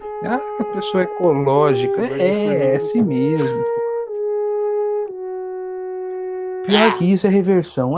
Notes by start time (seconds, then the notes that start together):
0.00 G#4
1.53 G4
2.05 G#4
3.06 A#4
4.06 G#4
5.06 F#4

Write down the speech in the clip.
Ah, a pessoa ecológica. Gosto de É, formiga é no assim mesmo, pô. Pior que isso é reversão.